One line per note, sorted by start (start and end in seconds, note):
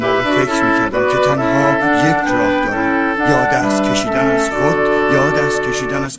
0.00 0.23 E4
0.00 0.23 G4
0.00 0.45 B4
0.00 0.89 E5
0.23 0.45 D4
0.23 0.47 F#4
0.45 0.90 C#4
0.45 0.90 E4
0.45 0.91 A4
0.90 1.36 B3
0.90 1.35 F#4
0.90 1.36 B4
0.90 1.36 D5
1.36 1.80 C#4
1.36 1.81 E4
1.36 2.25 A4
1.36 1.81 E5
1.80 2.25 D4
1.80 2.72 D4
1.80 2.25 F#5
2.25 2.70 B3
2.25 2.70 B4
2.25 3.15 G5
2.70 3.15 C#4
2.70 3.16 E4
2.70 3.61 A4
3.16 4.06 D4
3.16 3.61 D4
3.16 3.61 F#5
3.61 4.04 G3
3.61 4.06 B4
3.61 4.50 E5
4.04 4.49 A3
4.04 4.51 C#4
4.04 6.06 A4
4.50 6.06 D3
4.50 6.06 F#4
4.50 6.06 D5